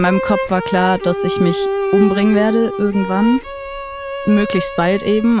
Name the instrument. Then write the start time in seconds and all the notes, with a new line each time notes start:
violin
0.00 C5
0.51 A#4
0.99 G4
2.92 A#4
3.43 C#5